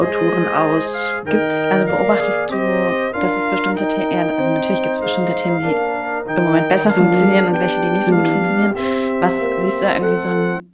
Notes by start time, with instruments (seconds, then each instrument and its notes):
0.00 tuba G#3, trombone G#4, horn C5, trumpet D#5
0.92 trumpet F5
1.24 tuba D#3, trombone A#4, horn D#5, trumpet G5
1.86 tuba A#3, horn D5, trumpet F5
2.19 trombone G#4
2.48 tuba C4, trombone G4, horn C5, trumpet D#5
3.12 tuba D4, trombone F4, horn A#4, trumpet F5
3.74 trombone D#4, tuba D#4, trumpet G5
4.36 tuba C4, horn C5
5.00 tuba G#3, trumpet F5
5.62 tuba A#3, trombone D4, horn A#4
6.25 tuba D#3, trombone D#4, trumpet G5
6.86 tuba A#3, trombone D4, trumpet F5
7.17 horn G#4
7.49 tuba B3, horn G4, trumpet G5
8.11 trumpet F5
8.75 trombone C4, tuba C4, trumpet E5
9.38 tuba A#3
9.98 tuba A3, horn A4, trumpet F#5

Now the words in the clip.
Autorin aus. Gibt es, also beobachtest du, dass es bestimmte Themen, also natürlich gibt es bestimmte Themen, die im Moment besser mhm. funktionieren und welche, die nicht so gut mhm. funktionieren. Was siehst du da irgendwie so ein,